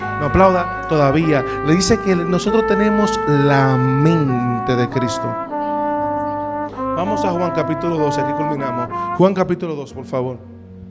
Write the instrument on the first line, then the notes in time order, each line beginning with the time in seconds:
trombone
0.00 F#4
1.22 G4
2.46 A4
4.27 F#4
4.92 E4
5.49 D4
6.76 C4
7.04 D4
7.34 E4
7.95 D4
8.58 E4
8.89 F4